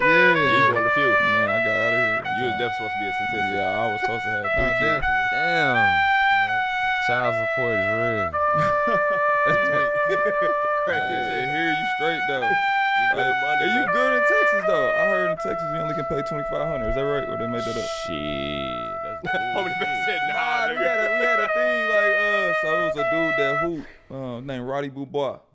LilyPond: \new Staff \with { instrumentName = "trumpet" } { \time 4/4 \tempo 4 = 81 b'8 cis''8 d''4 e''4 fis''4~ | fis''2 e''8. fis''4 g''16~ | g''8. fis''4 e''4. d''8.~ | d''2~ d''8. fis''4~ fis''16~ |
fis''8. g''4 fis''4 d''4 dis''16~ | dis''8. e''2.~ e''16~ | e''2 fis''2 | e''4 dis''2 e''4 | }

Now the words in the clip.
yeah, You was one of the few. Man, I got out of here. in You was definitely supposed to be a statistic. Yeah, I was supposed to have three no, kids. definitely. Damn. Yeah. Child support is real. Tweet. Crazy. Hey, here you straight though. You good Hey, money, hey, you man. good in Texas though? I heard in Texas you only can pay twenty five hundred. Is that right, or they made that up? Shit. That's Homie man bullshit. said, nah, Nah, we had a we had a thing like uh, so it was a dude that hoop uh, named Roddy Beaubois.